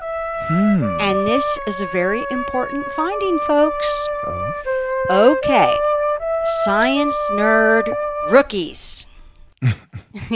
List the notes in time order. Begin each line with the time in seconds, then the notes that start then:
0.00 E5
0.80 D5
1.55 C#5
3.10 D5
4.64 C5
5.41 D5
6.19 E5
6.94 D5